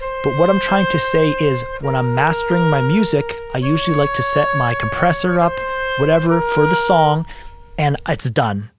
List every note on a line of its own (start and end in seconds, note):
0.00 1.79 C5
1.82 3.61 A#4
3.61 5.40 C#5
5.40 6.29 C5
6.29 7.18 A#4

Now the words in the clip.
But what I'm trying to say is when I'm mastering my music, I usually like to set my compressor up, whatever, for the song, and it's done.